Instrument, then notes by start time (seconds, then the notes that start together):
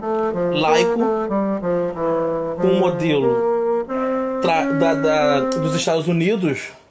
bassoon
0.00 A3
0.32 F3
0.65 A#3
0.98 A3
1.28 G3
1.61 F3
1.94 E3
2.56 F3
3.20 A#3
3.87 C4
4.52 C#4
5.17 C4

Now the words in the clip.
laico com o modelo da, da, dos Estados Unidos